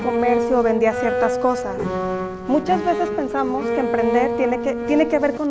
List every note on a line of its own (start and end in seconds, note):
0.00 0.89 A#3
0.89 1.79 B3
1.81 2.71 F#3
2.71 3.60 G#3
3.60 5.37 A#3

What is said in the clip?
comercio, vendía ciertas cosas. Muchas veces pensamos que emprender tiene que, tiene que ver con